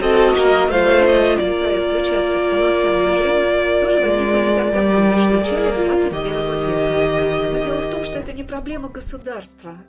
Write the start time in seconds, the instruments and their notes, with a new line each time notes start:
0.00 cello C4, viola F#4, violin A4 D#5
0.34 cello A#3, violin A#4
0.68 cello A3, viola F4, violin C5 F5
1.06 violin D#5
1.38 cello A#3, violin A#4 D5
4.02 cello G#3
4.72 cello G3, viola G4
5.41 cello A#3, viola G#4
5.77 viola F4
6.11 cello D#3, viola G4, violin D#5